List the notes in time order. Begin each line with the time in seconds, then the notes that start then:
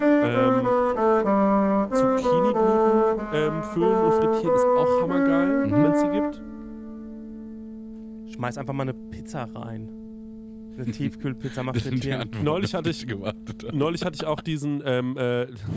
0.00 D4
0.33 C4
0.63 B3
0.95 A3
1.23 G3
1.90 C4
2.21 B3
2.53 A3
3.16 G#3
3.79 A3
4.43 B3
5.06 C#4
5.69 D4
6.32 A3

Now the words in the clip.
Ähm, Zucchini-Blüten ähm, füllen und frittieren ist auch hammergeil, Mhm. wenn es die gibt. Schmeiß einfach mal eine Pizza rein. Eine Tiefkühlpizza mal frittieren. Neulich hatte ich- gewartet. habe. Neulich hatte ich auch diesen, ähm, äh,